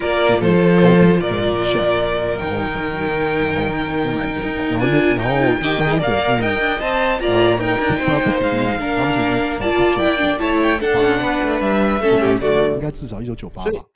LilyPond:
<<
  \new Staff \with { instrumentName = "violin" } { \time 4/4 \tempo 4 = 150 d''4 c''2 d''4~ | d''2 g''2~ | g''1 | gis''4 g''2 f''4 |
g''4 a''4 ais''4 g''4~ | g''4 f''2. | a''4 g''4 a''8 g''8 fis''4~ | fis''4 e''2 d''4 | }
  \new Staff \with { instrumentName = "violin" } { \time 4/4 ais'4 a'2 ais'4~ | ais'1~ | ais'1~ | ais'2 dis''4 d''4 |
dis''2 d''4 ais'4 | c''2 ais'2 | d''2 cis''4 a'4 | b'2 a'8 g'8 fis'4 | }
  \new Staff \with { instrumentName = "viola" } { \time 4/4 f'1~ | f'2 dis'2~ | dis'1 | f'4 dis'8 f'8 g'8 gis'8 ais'4~ |
ais'4 c''4 f'4 dis'4~ | dis'2 d'2 | f'4 e'8 d'8 e'4 d'4~ | d'2 cis'4 a4 | }
  \new Staff \with { instrumentName = "cello" } { \time 4/4 ais4 f2 ais,4~ | ais,2 dis2~ | dis2. dis'4 | d'4 dis'4 dis4 ais4 |
dis'8 d'8 c'4 ais4 dis'8 d'8 | c'8 ais8 gis4 ais2~ | ais2 a4 d'8 cis'8 | b8 a8 g4 a4 d4 | }
>>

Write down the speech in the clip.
就是 Kobe 跟 Shaq。然后的湖人嘛，然后哦，这蛮精彩。然后那然后拓荒者是呃不不不止第一年了，他们其实从一九九八就开始，应该至少一九九八吧，